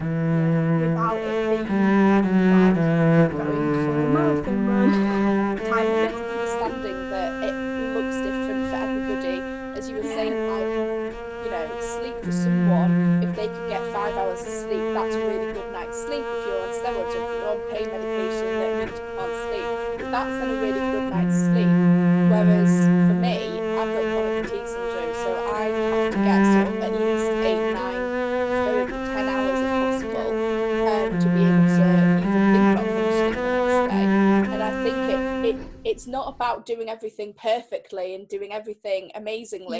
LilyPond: \new Staff \with { instrumentName = "cello" } { \time 4/4 \tempo 4 = 54 e4 a8 g8 fis8 e8 d4 | g4 a8 ais8 c'2~ | c'4 a4 ais4 f4 | ais4 a4 ais2 |
a4 ais4 c'4 f4~ | f4 a4 ais4 a8 g8 | a4 b4 c'4 a4 | f4 g8 a8 b8 g8 c'4 | }